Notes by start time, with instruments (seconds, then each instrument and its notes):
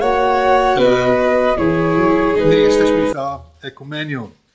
0.00 tuba A#3, viola F#4, violin C#5, flute F#5
0.77 tuba B3, violin B4, flute D#5
1.57 tuba E3, viola E4, violin G#4, flute C#5
1.96 tuba F#3
2.34 tuba G#3, viola D#4, flute B4